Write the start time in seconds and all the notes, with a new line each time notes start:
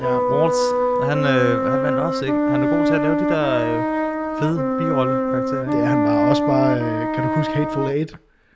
0.00 B3
1.11 C4
2.25 D4
3.39 D#4
4.55 C4
5.65 D4
6.78 D#4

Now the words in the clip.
Ja. Waltz. Han, øh, han vandt også, ikke? Han er god til at lave de der øh, fede birolle-karakterer, ikke? Det er han bare. Også bare, øh, kan du huske Hateful Eight?